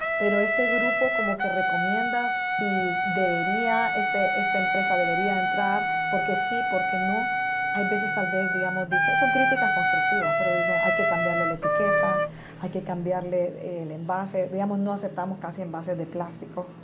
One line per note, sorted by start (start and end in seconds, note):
0.00 1.36 E5
1.39 8.89 F#5
8.90 9.56 G5
9.56 10.22 F#5
10.22 11.58 E5
11.62 12.30 D5